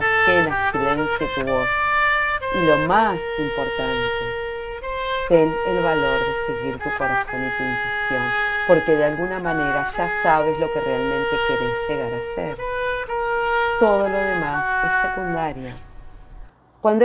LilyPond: \new Staff \with { instrumentName = "oboe" } { \time 4/4 \tempo 4 = 124 a'4 g'8 a'8 ais'8 c''8 d''4~ | d''4 c''4 ais'2~ | ais'2 c''4 ais'4~ | ais'2 gis'8 g'8 gis'4~ |
gis'2.~ gis'8 fis'8~ | fis'8 gis'4 ais'2~ ais'8~ | ais'2 b'4 ais'4~ | ais'4 gis'4 fis'2 | }